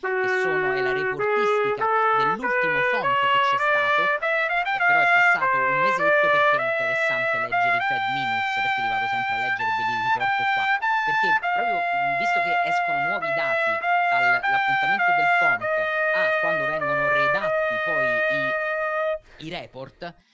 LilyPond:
\new Staff \with { instrumentName = "trumpet" } { \time 4/4 \tempo 4 = 100 fis'2 gis'4 a'4 | b'4 cis''4 d''4 e''8 f''16 g''16 | f''4 c''4 d''4 e''4~ | e''8 f''8 g''2. |
a''4 g''4 a''4 f''4~ | f''2 e''4 f''4 | g''4 f''4 dis''2 | d''4 dis''2. | }